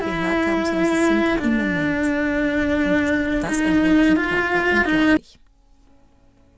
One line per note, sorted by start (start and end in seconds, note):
0.00 1.38 E4
1.38 3.45 D4
3.47 4.16 D#4
4.16 4.85 F4
4.85 5.17 D#4